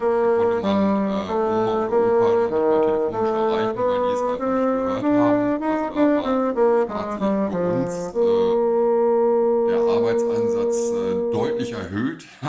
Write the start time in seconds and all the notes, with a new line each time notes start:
0.00 A#3
0.62 G3
1.27 A3
1.89 A#3
2.49 D#3
3.11 A3
3.75 B3
4.38 C4
5.00 D4
5.59 D#4
5.94 D4
6.23 C4
6.54 A#3
6.88 G#3
7.19 G3
7.51 F3
8.12 A#3